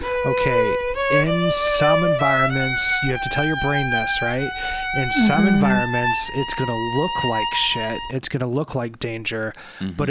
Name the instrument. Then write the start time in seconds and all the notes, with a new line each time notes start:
violin
0.02 B4
0.94 C#5
1.26 D5
2.19 E5
2.50 F#5
3.14 G5
4.38 F#5
5.63 A5
6.25 A#5